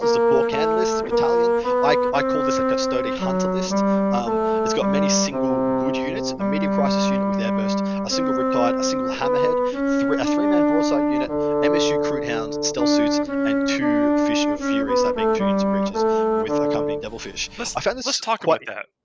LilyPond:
\new Staff \with { instrumentName = "bassoon" } { \time 4/4 \tempo 4 = 113 ais4 a4 ais4 b4 | c'2 fis4 g4 | a4 g4 c2 | g2.~ g16 c'8.~ |
c'4~ c'16 b4 cis'4 d'8.~ | d'4~ d'16 d2~ d8. | d'4 cis'4 d'4. cis'8 | b8 a8 g4 a4 d4 | }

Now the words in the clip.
This is a Borkan list, it's a battalion. I, I call this a Custode Hunter list. Um, it's got many single good units, a medium crisis unit with airburst, a single Riptide, a single Hammerhead, three, a three man broadside unit, MSU Kroot Hounds, stealth suits, and two Fish of Furies, that being two units of Breachers with accompanying Devilfish. Let's I found this let's talk quite, about that.